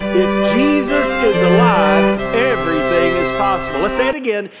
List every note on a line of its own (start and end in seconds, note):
0.00 0.87 G3
0.00 1.30 G4
0.00 0.86 B4
0.00 0.85 D5
0.86 1.32 C4
0.86 1.72 C5
0.86 1.08 E5
1.08 1.30 F5
1.30 1.74 F3
1.30 1.73 A4
1.30 2.17 D5
1.72 2.15 G3
1.72 4.12 G4
1.72 2.16 B4
2.15 3.68 C3
2.15 3.90 C5
2.15 4.13 E5
3.70 4.13 C4
3.93 4.13 A#4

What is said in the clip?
If Jesus is alive, everything is possible. Let's say it again.